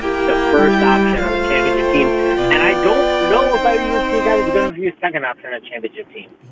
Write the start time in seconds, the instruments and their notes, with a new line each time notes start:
0.00 cello A#3, viola E4, violin G4 G5
0.57 cello G3
1.16 cello A3, viola F4, violin C5 F5
1.77 violin G5
2.36 cello B3, violin D5
3.52 cello C4, viola D#4, violin C5